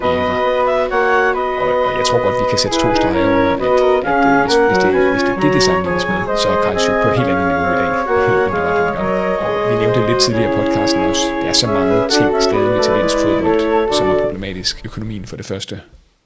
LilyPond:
<<
  \new Staff \with { instrumentName = "clarinet" } { \time 4/4 \tempo 4 = 134 dis''4. e''8 fis''4 dis''4~ | dis''2 b'4 cis''4 | dis''4 f''4 fis''4 gis''4 | ais''4 gis''4 dis''4 gis''4 |
f''2 fis''4 f''4 | dis''2. cis''4~ | cis''2 e''4 fis''8 e''8 | d''2 cis''4 d''4 | }
  \new Staff \with { instrumentName = "flute" } { \time 4/4 b'2 cis''4 b'4~ | b'2 gis'4 ais'4 | b'8 ais'8 gis'4 ais'4 b'8 cis''8~ | cis''2 c''4 dis''4 |
cis''1~ | cis''2 c''4 gis'4~ | gis'2 cis''8 b'8 a'4 | b'2 a'2 | }
  \new Staff \with { instrumentName = "viola" } { \time 4/4 fis'1~ | fis'2 e'2 | fis'4 cis'4. fis'4 f'8 | fis'4 gis'2.~ |
gis'2 fis'4 gis'4 | ais'4 gis'4. fis'8 e'4~ | e'2 gis'4 fis'4~ | fis'4 e'2 fis'4 | }
  \new Staff \with { instrumentName = "bassoon" } { \time 4/4 b,4 b4 ais4 b4~ | b2 e'8 dis'8 cis'4 | b4 cis'4 ais8 fis8 cis'4 | fis4 f8 fis8 gis4 c'4 |
cis'4 c'4 ais4 gis4 | fis4 gis2 cis4~ | cis2 cis'4 d'8 cis'8 | b8 a8 gis4 a4 d4 | }
>>